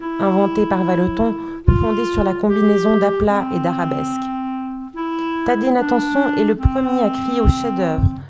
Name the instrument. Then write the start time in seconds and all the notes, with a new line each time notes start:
clarinet
0.00 E4
1.64 F4
2.46 G4
3.27 C4
4.93 E4
5.76 D4
6.56 C4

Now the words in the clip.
inventé par Valeton, fondé sur la combinaison d'aplats et d'arabesques. Thaddée Natanson est le premier à crier au chef-d'œuvre